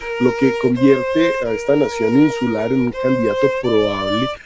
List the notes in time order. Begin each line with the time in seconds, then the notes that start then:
0.00 A#4
0.75 C5
1.45 A#4
2.93 C5
3.63 D5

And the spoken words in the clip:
lo que convierte a esta nación insular en un candidato probable